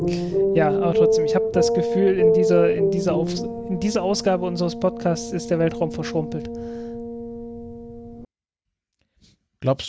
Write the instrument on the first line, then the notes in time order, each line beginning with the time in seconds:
tuba
0.00 F3
0.32 G3
0.92 A3
1.53 A#3
2.17 A3
2.77 G3
3.09 F3
3.35 A#3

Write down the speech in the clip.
Ja, aber trotzdem, ich habe das Gefühl, in dieser, in, dieser Auf, in dieser Ausgabe unseres Podcasts ist der Weltraum verschrumpelt. Glaubst